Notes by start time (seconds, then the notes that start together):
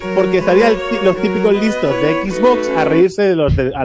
0.00 F#3 F#4 A#4 C#5
0.39 G#3 B4
0.73 A#3 C#5
1.15 F#3 A#4
1.50 B3 B4 D#5
1.88 E4 C#5
2.28 A3 D#4 F#4 B4
2.66 C#4